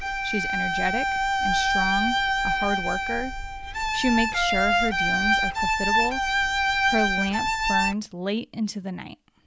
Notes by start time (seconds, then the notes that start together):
0.00 G5
3.73 A5
4.33 F5
4.91 G5
5.55 A5
6.11 G5
7.33 A5